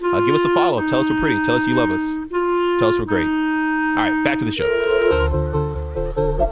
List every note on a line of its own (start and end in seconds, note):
0.00 0.74 F4
0.74 2.26 D#4
2.30 3.04 F4
3.04 4.56 D#4
4.56 5.29 A#4